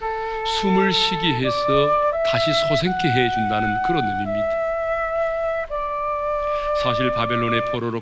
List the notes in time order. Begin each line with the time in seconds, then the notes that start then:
0.01 A4
1.43 D5
2.12 E5
2.84 F#5
4.25 E5
5.69 D5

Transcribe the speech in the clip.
숨을 쉬게 해서 다시 소생케 해 준다는 그런 의미입니다. 사실 바벨론의 포로로